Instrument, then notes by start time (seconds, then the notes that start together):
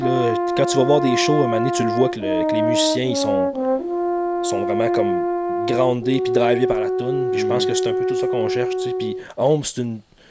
horn
0.00 F4
2.19 D#4
3.02 C#4
3.52 C4
3.79 F4
6.01 F#4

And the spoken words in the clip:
Là. Quand tu vas voir des shows, à un moment donné, tu le vois que, le- que les musiciens, ils sont, sont vraiment comme groundés puis drivés par la tune. Puis je pense que c'est un peu tout ça qu'on cherche. tu sais. Puis Home, c'est une